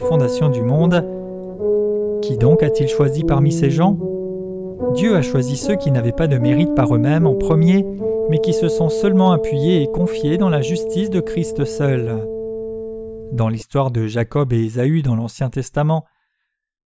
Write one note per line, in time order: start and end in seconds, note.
0.00 0.77 B3
0.77 1.57 F#3
1.57 2.37 G#3
2.38 3.18 A3
3.18 3.98 E3
3.98 4.78 F#3
4.79 5.59 B3
5.62 6.39 C#4
6.39 7.19 D4
7.19 7.99 G3
7.99 13.59 A3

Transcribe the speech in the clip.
fondation du monde. Qui donc a-t-il choisi parmi ces gens? Dieu a choisi ceux qui n'avaient pas de mérite par eux-mêmes en premier mais qui se sont seulement appuyés et confiés dans la justice de Christ seul. Dans l'histoire de Jacob et Ésaü dans l'Ancien Testament,